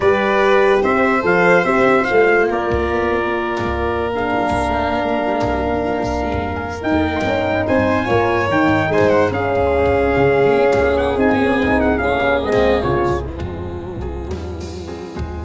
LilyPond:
<<
  \new Staff \with { instrumentName = "trumpet" } { \time 4/4 \tempo 4 = 145 d''2 e''4 f''4 | e''4 f''4 d''2~ | d''2 f''2~ | f''1~ |
f''8 g''2 gis''4.~ | gis''8 g''4 gis''8 fis''8 f''4.~ | f''2~ f''8 fis''8 gis''4~ | gis''8 fis''8 f''4 dis''4 cis''4 | }
  \new Staff \with { instrumentName = "violin" } { \time 4/4 b'2 c''2~ | c''2 ais'2~ | ais'1~ | ais'1~ |
ais'2~ ais'8 c''4 cis''8~ | cis''4. c''4 gis'4.~ | gis'1~ | gis'1 | }
  \new Staff \with { instrumentName = "horn" } { \time 4/4 g'2. a'4 | g'4 f'2.~ | f'2 d'2~ | d'1~ |
d'8 dis'2. f'8~ | f'8 dis'2 cis'4.~ | cis'2. dis'8 cis'8 | dis'4 cis'4 c'4 f'4 | }
  \new Staff \with { instrumentName = "tuba" } { \time 4/4 g2 c'4 f4 | c'4 a4 ais2~ | ais1~ | ais1~ |
ais8 dis'4 cis'4 c'4 ais8~ | ais8 dis4 gis4 cis'4.~ | cis'8 cis4 cis'4. c'4~ | c'4 cis'4 gis4 cis4 | }
>>